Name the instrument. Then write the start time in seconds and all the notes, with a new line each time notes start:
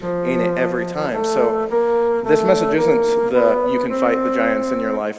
bassoon
0.02 F3
1.12 A3
1.70 A#3
2.23 A3
2.76 A#3
3.33 B3
3.88 C4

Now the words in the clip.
in it every time. So, this message isn't the you can fight the giants in your life.